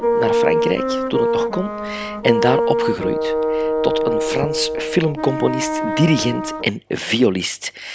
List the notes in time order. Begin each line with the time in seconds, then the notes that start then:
0.00 A#3
0.74 C4
1.12 A#3
1.49 G#3
2.22 A#3
2.98 D#3
5.14 D#4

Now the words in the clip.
naar Frankrijk toen het nog kon en daar opgegroeid tot een Frans filmcomponist, dirigent en violist,